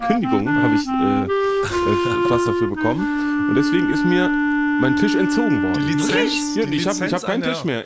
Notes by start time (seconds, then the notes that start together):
0.00 A#3
0.21 C4
0.43 D4
0.84 C4
1.25 G4
1.70 F4
2.73 D#4
2.95 D4